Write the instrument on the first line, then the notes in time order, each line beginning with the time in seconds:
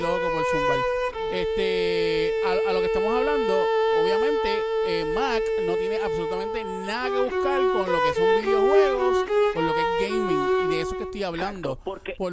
violin
0.00 B4
1.13 A4
7.00 G4
7.30 F#4
7.86 B4
8.14 A4
8.44 G4
8.98 F#4
9.28 G#4
9.56 A#4
10.08 F#4